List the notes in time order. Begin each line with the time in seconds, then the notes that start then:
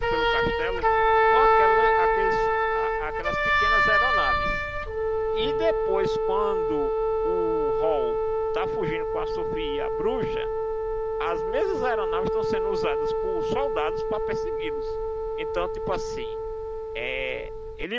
0.01 A#4
0.82 A4
3.24 D5
4.86 A4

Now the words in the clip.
pelo castelo com aquela, aqueles, a, aquelas pequenas aeronaves. E depois, quando o Hall tá fugindo com a Sofia, a bruxa, as mesmas aeronaves estão sendo usadas por soldados para persegui-los. Então, tipo assim, é, ele